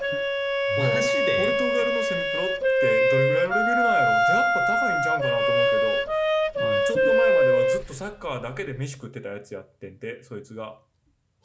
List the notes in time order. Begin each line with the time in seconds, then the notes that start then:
0.00 C#5
2.61 C5
3.49 F5
5.19 C#5
6.07 D#5
6.55 C#5
6.94 C5